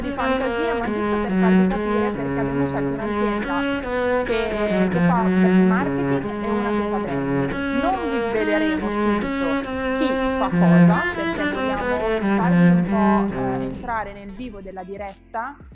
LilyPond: \new Staff \with { instrumentName = "cello" } { \time 4/4 \tempo 4 = 140 cis'8 c'8 ais4 gis4 fis4 | gis4 cis2 gis4 | cis'4 b4 ais8 gis8 fis8 f8 | fis4. cis4 gis4.~ |
gis8 cis4 cis'4 ais4 dis'8~ | dis'8 gis4 cis'4 c'4.~ | c'8 f4 f'8 e'8 d'8 c'8 b8 | a8 g8 f4 g4 c4 | }